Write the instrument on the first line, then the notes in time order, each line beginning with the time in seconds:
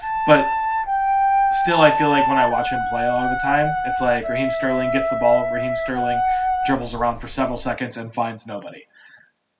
flute
0.00 A5
0.85 G5
1.68 A5
2.50 F#5
4.22 E5
5.92 F#5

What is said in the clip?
but. Still, I feel like when I watch him play a lot of the time, it's like Raheem Sterling gets the ball, Raheem Sterling dribbles around for several seconds and finds nobody.